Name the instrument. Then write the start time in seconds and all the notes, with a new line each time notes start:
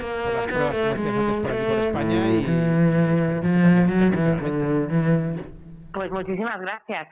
cello
0.00 A#3
0.50 B3
0.71 A3
0.96 G#3
1.50 A3
1.94 A2
2.46 E3
3.42 F3
3.88 F#3
4.14 E3
4.40 D3
4.88 E3